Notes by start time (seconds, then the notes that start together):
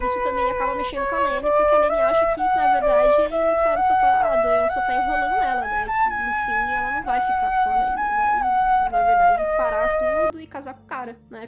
0.00 B4
0.94 C#5
1.42 D5
1.89 E5
2.37 F#5
2.81 D5
3.30 E5
3.76 F#5
4.23 E5
4.69 F#5
5.61 G#5
5.87 A5
6.09 G#5
7.03 F#5
7.96 G#5
8.41 F#5
8.91 F5
9.37 D#5